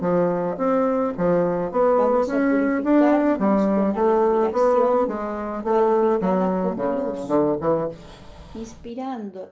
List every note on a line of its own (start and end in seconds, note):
0.00 0.56 F3
0.57 1.13 C4
1.17 1.71 F3
1.71 2.26 B3
2.26 2.82 C#4
2.83 3.39 D4
3.39 3.94 G3
3.94 4.50 A3
4.52 5.07 B3
5.07 5.63 G#3
5.63 6.19 A3
6.20 6.75 F#3
6.75 7.27 C#3
7.27 7.55 D3
7.60 7.88 E3